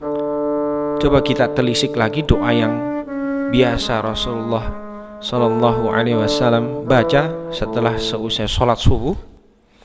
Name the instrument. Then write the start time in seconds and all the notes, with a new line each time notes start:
bassoon
0.00 D3
2.29 D4
3.05 C#4
3.79 G#3
5.34 A3
6.07 D3
6.83 E3
7.60 A2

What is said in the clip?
Coba kita telisik lagi doa yang biasa Rasulullah Sallallahu Alaihi Wasallam baca setelah seusai sholat subuh.